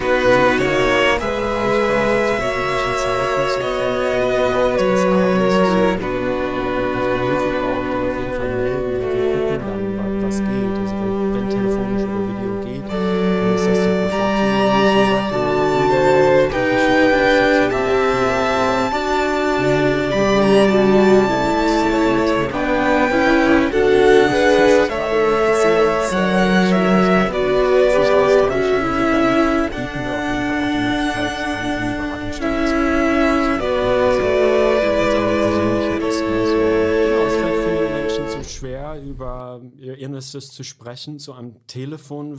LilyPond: <<
  \new Staff \with { instrumentName = "violin" } { \time 4/4 \tempo 4 = 50 b'8 cis''8 e''2 dis''4 | cis''4 b'2 d''4~ | d''2.~ d''8. ais''16~ | ais''8. a''4 g''4 a''4~ a''16~ |
a''8. b''16 ais''16 a''4. g''4 fis''16~ | fis''8. e''4 fis''8 e''8 d''4 e''16~ | e''8. fis''2~ fis''16 e''4 | d''2 cis''2 | }
  \new Staff \with { instrumentName = "violin" } { \time 4/4 fis'4 b'4 cis''4. b'8~ | b'8 ais'8 fis'2 b'4~ | b'2~ b'8. d''4~ d''16~ | d''4~ d''16 c''8 b'4 e''4 d''16~ |
d''2~ d''16 cis''8 b'4 a'16~ | a'16 b'8 cis''2 b'4 a'16~ | a'1 | b'2 a'2 | }
  \new Staff \with { instrumentName = "viola" } { \time 4/4 dis'4 gis'4 fis'2~ | fis'8. e'16 d'2 fis'4 | g'2~ g'8. a'4 g'16~ | g'8. fis'4 g'2 fis'16~ |
fis'8. g'8 fis'8 e'4 d'8 e'8 fis'16~ | fis'16 gis'8 a'4 ais'4 fis'8 g'8 fis'16 | e'8. d'2~ d'16 e'4 | fis'4 e'2. | }
  \new Staff \with { instrumentName = "cello" } { \time 4/4 b8 ais8 gis4 ais4 b4 | fis4 b2~ b8 a8 | g2~ g8. fis4 g16~ | g8. d4 dis'8 d'8 c'4 d'16~ |
d'8. g4 a4 b8 cis'8 d'16~ | d'8. a4 fis4 b4 cis'16~ | cis'8. d'2~ d'16 cis'4 | b8 a8 gis4 a2 | }
>>